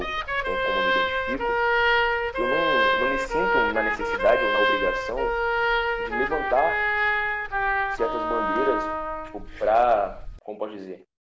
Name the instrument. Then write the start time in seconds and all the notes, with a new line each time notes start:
oboe
0.00 D#5
0.27 C#5
0.43 C5
1.38 A#4
2.34 C5
3.29 A#4
3.74 G#4
3.99 A#4
4.18 C5
5.16 A#4
6.10 G#4
6.30 G4
6.55 G#4
7.50 G4
7.97 D#4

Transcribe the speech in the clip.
ou com como eu me identifico, eu não, não me sinto na necessidade ou na obrigação de levantar certas bandeiras, tipo, para, como posso dizer,